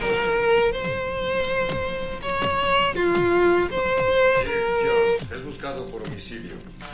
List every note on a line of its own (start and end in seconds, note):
0.00 0.72 A#4
0.72 2.20 C5
2.22 2.95 C#5
2.95 3.68 F4
3.70 4.44 C5
4.45 5.19 A#4